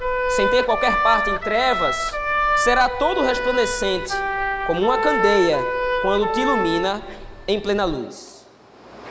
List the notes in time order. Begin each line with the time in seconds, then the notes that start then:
0.00 B4
0.67 D5
1.41 E5
2.12 D5
2.85 B4
4.08 G4
4.81 A4
5.51 B4
6.21 A4